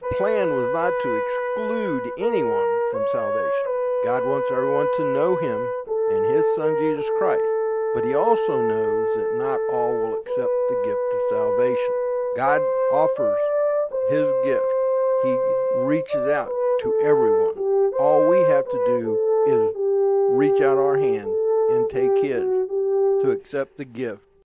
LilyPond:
\new Staff \with { instrumentName = "horn" } { \time 4/4 \tempo 4 = 82 b'2. ais'4 | cis''4 b'2. | a'4 ais'8 a'2~ a'8~ | a'2 b'2~ |
b'4 c''4 d''4 c''4~ | c''2 d''8 b'8 a'4 | g'8 c''4 b'8 a'4 g'4~ | g'4 a'4 g'8 fis'8 g'4 | }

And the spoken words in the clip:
plan was not to exclude anyone from salvation. God wants everyone to know Him and His Son Jesus Christ, but He also knows that not all will accept the gift of salvation. God offers His gift. He reaches out to everyone. All we have to do is reach out our hand and take His to accept the gift